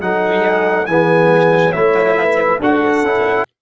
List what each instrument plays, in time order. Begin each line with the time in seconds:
0.00 tuba F#3, trombone D#4, horn A4, trumpet F#5
0.86 tuba E3, trombone B3, horn G#4, trumpet G#5
1.72 tuba A3, trombone E4, horn C#5, trumpet E5
2.19 horn B4
2.59 tuba D4, trombone F#4, horn A4, trumpet F#5
3.03 tuba C#4, trombone E4